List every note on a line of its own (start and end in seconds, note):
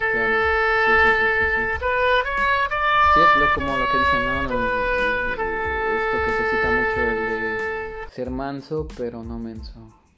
0.00 1.79 A4
1.81 2.24 B4
2.24 2.69 C#5
2.69 3.59 D5
3.59 4.48 C#5
4.49 5.37 B4
5.37 8.06 A4